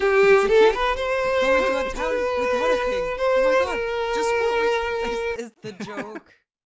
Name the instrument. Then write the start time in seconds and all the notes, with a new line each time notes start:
violin
0.00 G4
0.48 A4
0.74 B4
0.96 C5
1.96 B4
3.17 C5
3.66 A#4